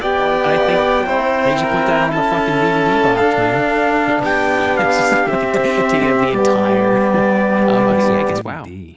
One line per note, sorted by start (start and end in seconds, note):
0.00 1.05 B3
0.00 1.05 G4
0.00 1.05 D5
0.00 2.12 G5
1.05 2.11 C4
1.05 3.15 E4
1.05 1.58 C5
1.62 2.11 A#4
2.11 3.18 C#4
2.11 4.21 A4
2.11 3.16 A5
3.16 4.19 D4
3.16 5.29 D4
3.16 4.21 F5
4.19 5.24 B3
4.19 8.41 G4
4.19 4.77 G5
4.77 5.27 F5
5.27 6.31 C4
5.27 6.32 C4
5.27 6.33 E5
6.31 8.41 G3
6.31 8.41 B3
6.31 8.41 D5